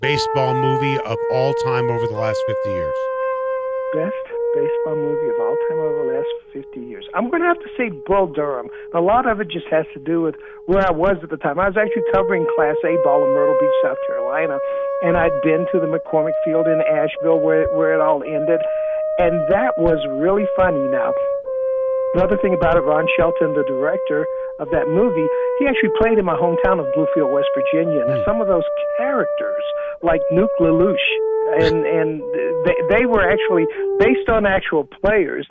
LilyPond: \new Staff \with { instrumentName = "horn" } { \time 4/4 \tempo 4 = 56 a'4 ais'4 c''2 | ais'2 gis'2~ | gis'2. ais'4 | c''4 cis''2 dis''4 |
cis''4 dis''2 cis''4 | c''2. b'4 | a'8 b'8 cis''4 d''2 | cis''4 a'4 b'4 a'8 g'8 | }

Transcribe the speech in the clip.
baseball movie of all time over the last 50 years? Best baseball movie of all time over the last 50 years. I'm going to have to say Bull Durham. A lot of it just has to do with where I was at the time. I was actually covering Class A ball in Myrtle Beach, South Carolina, and I'd been to the McCormick Field in Asheville where where it all ended, and that was really funny. Now, the other thing about it, Ron Shelton, the director of that movie, he actually played in my hometown of Bluefield, West Virginia, and mm. some of those characters, like Nuke LaLoosh and and they they were actually based on actual players